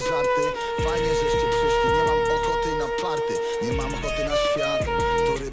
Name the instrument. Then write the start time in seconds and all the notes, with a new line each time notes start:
violin
0.00 B4
0.54 A#4
4.01 D#5
4.30 D5
4.57 D#5
4.85 A#4